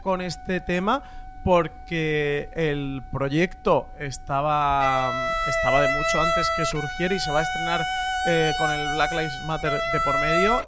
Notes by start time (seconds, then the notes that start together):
0.00 F#5
4.81 E5
6.75 F#5
9.64 E5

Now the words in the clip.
con este tema porque el proyecto estaba, estaba de mucho antes que surgiera y se va a estrenar eh, con el Black Lives Matter de por medio.